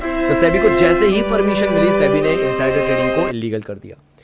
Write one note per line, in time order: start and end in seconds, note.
0.00 1.12 C4
0.00 0.53 E4
0.00 1.12 C5
0.00 1.11 E5
0.53 1.08 F4
1.11 2.21 G3
1.11 3.31 G4
1.11 2.22 B4
1.11 2.21 D5
2.21 3.31 C4
2.21 3.31 C5
2.21 3.31 D#5